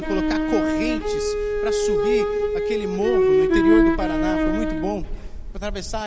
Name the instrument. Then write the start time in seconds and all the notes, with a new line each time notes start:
viola
0.00 D#4
1.00 G#4
3.02 F#4
3.50 E4
3.97 D#4